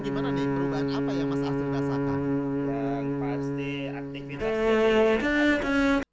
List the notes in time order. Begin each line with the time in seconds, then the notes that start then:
0.00 C#3
4.40 A3
5.20 D4
5.62 C#4